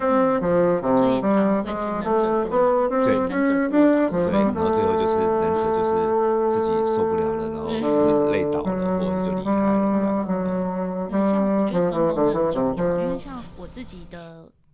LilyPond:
\new Staff \with { instrumentName = "bassoon" } { \time 4/4 \tempo 4 = 146 c'4 f4 c4 g4 | gis4 a4 b4 c'4 | cis'4 d'4 f8 g8 a4~ | a1~ |
a2. d4~ | d4 fis2 g4~ | g4 fis2 g4~ | g8 f8 e8 d8 e8 c8 f4 | }